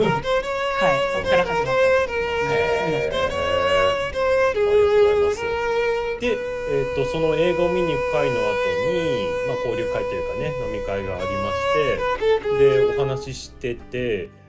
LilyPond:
\new Staff \with { instrumentName = "violin" } { \time 4/4 \tempo 4 = 145 ais'8 c''8 cis''2 c''8 ais'8 | c''4 ais'2~ ais'8 c''8 | cis''2 c''4 gis'4~ | gis'4 ais'2 b'4~ |
b'1~ | b'1~ | b'2. cis''4~ | cis''4 b'8 a'8 gis'2 | }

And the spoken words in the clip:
はい。そこから始まったって感じですね。皆さんありがとうございます。で、えっとその映画を見に行く会の後に、まあ、交流会というかね飲み会がありましてでお話ししてて、